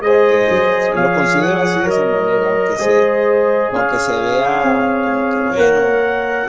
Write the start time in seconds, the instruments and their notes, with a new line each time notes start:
0.00 tuba G#3, trombone G#4, horn C5, trumpet D#5
0.49 tuba F#3
0.93 tuba F3, horn C#5, trumpet F5
1.41 trumpet F#5
1.83 tuba F#3, trombone A#4, trumpet D#5
2.77 tuba G#3, trombone G#4, horn C5
3.71 tuba C#4, horn C#5, trumpet F5
4.62 tuba C4
5.55 tuba A#3, trombone A#4, trumpet F#5